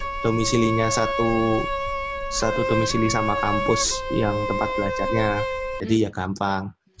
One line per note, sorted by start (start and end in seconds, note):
0.00 2.40 C#5
2.40 2.88 C5
2.88 3.85 C#5
3.89 5.80 C5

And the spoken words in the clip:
domisilinya satu satu domisili sama kampus yang tempat belajarnya. Jadi ya gampang.